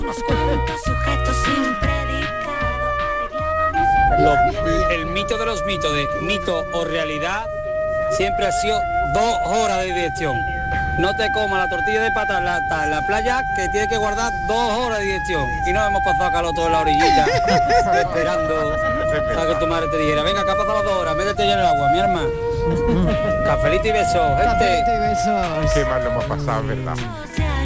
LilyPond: \new Staff \with { instrumentName = "flute" } { \time 4/4 \tempo 4 = 73 ais'4 dis''2 d''4 | dis''8 g''8 f''8 dis''8 d''2~ | d''4 dis''4 f''2 | g''1~ |
g''2 gis''4 g''4 | gis''8 g''8 f''4 dis''2 | d''2 f''4 ais'4 | dis''4 f''2 dis''4 | }